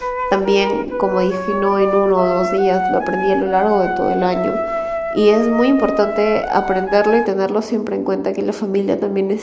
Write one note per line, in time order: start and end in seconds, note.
0.00 0.42 B4
0.43 0.86 A#4
0.89 1.29 B4
1.29 1.69 C#5
1.69 2.12 D5
2.15 2.57 E5
2.57 3.00 F#5
3.00 3.43 G#5
3.44 4.30 F#5
4.30 5.15 E5
5.15 6.01 D#5
6.01 6.42 E5
6.42 6.85 F#5
6.86 7.26 G#5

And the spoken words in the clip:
también, como dije, no en uno o dos días, lo aprendí a lo largo de todo el año. Y es muy importante aprenderlo y tenerlo siempre en cuenta que la familia también es